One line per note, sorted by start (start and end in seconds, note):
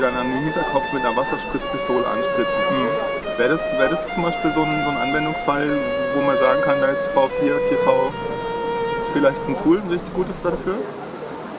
0.00 1.60 A5
1.60 3.22 C#5
3.23 4.04 D#5
4.07 5.67 F5
5.67 7.29 C#5
7.29 8.10 B4
8.10 9.72 A#4